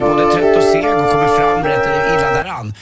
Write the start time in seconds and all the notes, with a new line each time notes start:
0.00 D4 F4 A4 D5
0.40 G4 E5
0.81 A4 D5 F5
1.61 C#4 A#4 E5 G5